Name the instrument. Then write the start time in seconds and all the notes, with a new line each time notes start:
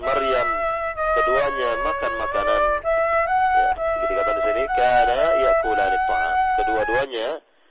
flute
0.01 E5
0.95 D#5
1.40 C#5
2.32 D5
2.83 E5
3.27 F#5
3.76 E5
4.67 F#5
5.15 E5
5.62 F#5
6.79 G#5